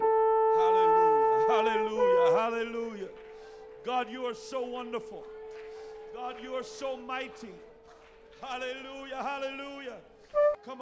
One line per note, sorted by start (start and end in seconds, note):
0.00 1.95 A4
1.96 2.44 B4
2.44 10.31 A4
10.33 10.55 D5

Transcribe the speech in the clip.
Hallelujah. Hallelujah. Hallelujah. God, you are so wonderful. God, you are so mighty. Hallelujah. Hallelujah. Come